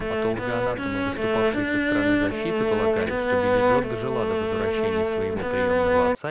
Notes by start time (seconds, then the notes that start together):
0.00 A3
0.38 B3
0.77 C#4
1.16 A3
1.53 D4
2.30 A3
3.09 B3
3.83 A3
5.42 B3